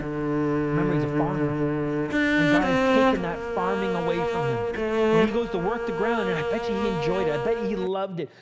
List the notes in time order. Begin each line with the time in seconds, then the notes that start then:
0.00 D3
2.11 D4
2.62 C4
3.16 A#3
4.76 A3
5.28 A#3